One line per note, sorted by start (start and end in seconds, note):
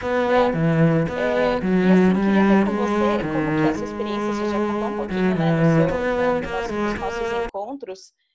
0.01 0.53 B3
0.53 1.07 E3
1.08 1.61 B3
1.61 2.15 F#3
2.15 2.66 G3
2.66 3.19 G#3
3.22 3.75 D#3
3.75 5.09 G#3
5.09 5.35 F#3
5.35 5.89 E3
5.89 6.43 B3
6.44 6.69 A#3
6.69 6.95 G#3
6.96 7.49 A#3